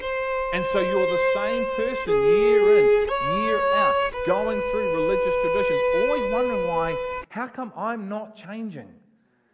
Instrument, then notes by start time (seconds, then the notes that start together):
violin
0.00 C5
2.06 G#4
3.08 C#5
4.12 B4